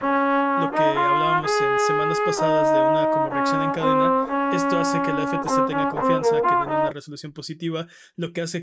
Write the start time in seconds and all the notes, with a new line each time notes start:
0.01 C#4
0.73 D#4
0.95 F4
1.43 G#4
2.37 D#4
3.30 C#4
3.81 C4
4.27 C#4
5.48 C4
5.70 C#4
6.00 C4
6.21 A#3
6.43 F4
6.68 D#4